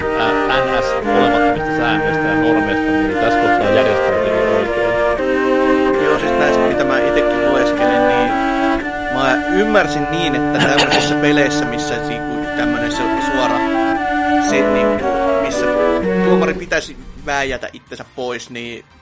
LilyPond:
<<
  \new Staff \with { instrumentName = "flute" } { \time 4/4 \tempo 4 = 116 dis''2 f''4 g''4~ | g''2 f''4 dis''4~ | dis''4 d''4 c''2 | f''8 dis''8 d''2 g''4~ |
g''4 fis''2.~ | fis''1~ | fis''4 a''4. g''8 fis''4 | e''4 fis''8 e''8 d''4 cis''4 | }
  \new Staff \with { instrumentName = "horn" } { \time 4/4 ais'4 c''4 ais'2~ | ais'2. c''4~ | c''4 ais'4 g'2 | f'2. d''4 |
a'1~ | a'1~ | a'1 | b'4 cis''4 fis'8 gis'8 ais'4 | }
  \new Staff \with { instrumentName = "cello" } { \time 4/4 g'2 d'4 dis'4~ | dis'2 f'4 g'4 | f'2 dis'4. d'8 | c'4 d'2. |
e'4 d'2.~ | d'1~ | d'4 e'8 d'8 e'4 d'4~ | d'4 cis'4 d'8 e'8 fis'4 | }
  \new Staff \with { instrumentName = "cello" } { \time 4/4 dis'8 d'8 c'8 ais8 gis8 ais8 dis4~ | dis4 dis'4 d'4 c'8 ais8 | a4 ais4 c'4. ais8 | a4 ais2 b4 |
cis'4 d'2 d4~ | d1 | d'4 cis'2 d'4 | gis4 ais4 b4 fis4 | }
>>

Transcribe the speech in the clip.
NS-olemattomista säännöistä ja normeista, niin tässä kohtaa järjestäytyi oikein. Joo, siis näistä, mitä mä itsekin lueskelin, niin mä ymmärsin niin, että tämmöisissä peleissä, missä niinku tämmöinen se suora, se niinku, missä tuomari pitäisi vääjätä itsensä pois, niin